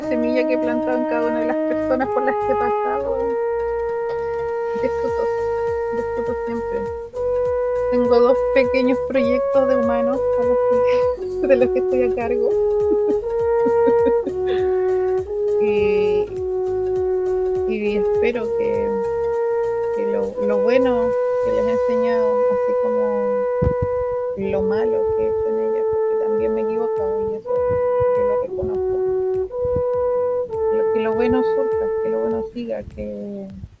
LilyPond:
\new Staff \with { instrumentName = "horn" } { \time 4/4 \tempo 4 = 59 dis'2 gis'4 ais'4~ | ais'2. b'4~ | b'4 cis''4 b'4 fis'4 | gis'4 ais'4 fis'4 gis'4 |
fis'4. gis'8 ais'2 | b'1 | a'2. b'4 | fis'4 b'4 a'2 | }